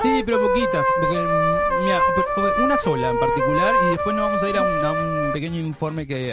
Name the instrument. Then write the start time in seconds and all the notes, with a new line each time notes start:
flute
0.00 A4
0.30 B4
0.58 C5
1.13 D5
1.70 C5
2.25 D5
2.83 A#4
3.38 C5
3.96 D5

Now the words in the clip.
Sí, pero poquitas, porque mm, mira, una sola en particular y después nos vamos a ir a un, pequeño informe que